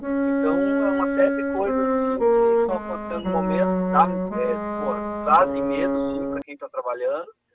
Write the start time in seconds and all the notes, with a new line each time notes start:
0.00 C#4
1.65 C4
2.19 A#3
2.67 G#3
3.23 F#3
4.30 G#3
5.38 C#3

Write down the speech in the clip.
Então, é uma série de coisas assim que estão acontecendo no momento que dá, é, trazem medo, sim, para quem está trabalhando.